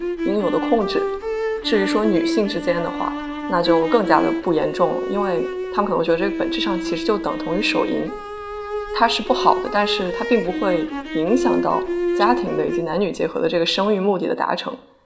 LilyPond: \new Staff \with { instrumentName = "viola" } { \time 4/4 \tempo 4 = 149 f'8 e'8 d'4 g'4 a'4 | d'4 e'4 d'2~ | d'4 e'8 dis'8 e'4 fis'4~ | fis'2. e'4~ |
e'2 dis'2 | gis'2. fis'4 | gis'4 ais'4 dis'4 cis'8 dis'8 | f'4 fis'8 f'4. fis'8 f'8 | }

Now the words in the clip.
应有的控制。至于说女性之间的话，那就更加的不严重，因为他们可能觉得这个本质上其实就等同于手淫，它是不好的，但是它并不会影响到家庭的以及男女结合的这个生育目的的达成。